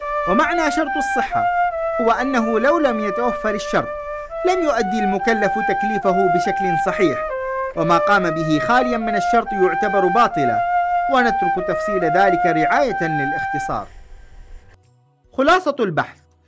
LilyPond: \new Staff \with { instrumentName = "flute" } { \time 4/4 \tempo 4 = 140 d''4 f''4 g''4 f''4 | e''4 d''2.~ | d''2 e''4 fis''4 | g''2 f''4 g''4 |
dis''4 c''4 d''4 dis''4~ | dis''4 f''4 g''2 | f''2 g''4 dis''4 | f''2 g''2 | }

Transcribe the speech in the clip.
ومعنى شرط الصحة هو أنه لو لم يتوفر الشرط لم يؤدي المكلف تكليفه بشكل صحيح وما قام به خاليا من الشرط يعتبر باطلا ونترك تفصيل ذلك رعاية للاختصار. خلاصة البحث.